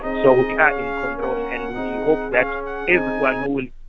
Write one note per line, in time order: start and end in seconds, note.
0.00 0.59 C4
0.00 0.58 D#4
0.00 1.14 G#4
0.00 0.60 D#5
0.58 1.73 C#4
0.58 1.17 C#4
0.58 1.18 F5
1.14 1.75 A#3
1.14 1.72 A#4
1.21 2.32 F#5
1.73 2.30 C4
1.73 2.31 D#4
1.73 3.46 G#4
2.30 2.88 C#4
2.30 2.61 F5
2.65 2.92 F#5
2.88 3.46 C4
2.88 3.45 D#4
2.88 3.46 G#5